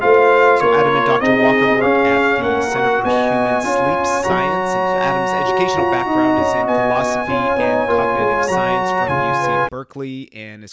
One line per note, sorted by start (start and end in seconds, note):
0.00 0.60 A3
0.00 1.20 F4
0.00 0.61 C5
0.00 0.59 F5
0.59 1.20 A#3
0.59 1.22 A#4
0.59 1.20 C#5
1.20 1.80 C4
1.20 1.79 D#4
1.20 2.41 G#4
1.20 1.81 D#5
1.79 2.70 C#4
1.79 2.42 C#4
1.79 2.42 F5
2.41 3.03 A#3
2.41 3.01 A#4
2.41 3.03 F#5
2.74 3.63 F#4
3.04 3.63 B3
3.04 3.65 D#5
3.04 4.23 G#5
3.63 4.24 C#4
3.63 4.23 F4
3.63 6.06 C#5
4.23 5.45 F#3
4.23 7.26 F#4
4.23 6.65 A#5
5.45 5.76 F#4
5.76 6.06 F4
6.06 6.36 D#4
6.06 7.27 D#5
6.37 6.67 C#4
6.67 7.28 B3
6.67 8.48 G#5
7.27 7.56 C#4
7.27 7.57 F4
7.27 9.39 C#5
7.56 7.86 B3
7.56 7.87 D#4
7.86 8.16 A#3
7.86 8.48 F4
8.18 8.48 G#3
8.48 9.07 F#3
8.48 9.08 F#4
8.48 9.08 A#5
9.07 9.68 C#3
9.07 9.69 F4
9.07 9.68 G#5
9.39 9.69 B4